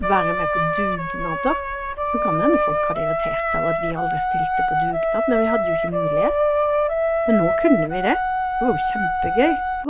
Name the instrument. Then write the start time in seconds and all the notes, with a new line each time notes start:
flute
0.01 D5
0.97 C#5
1.96 D5
2.94 E5
3.95 F#5
4.92 E5
5.91 D5
6.89 E5
7.88 F#5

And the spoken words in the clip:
være med på dugnader. Det kan hende folk hadde irritert seg over at vi aldri stilte på dugnad, men vi hadde jo ikke mulighet. Men nå kunne vi det. Det var jo kjempegøy. Det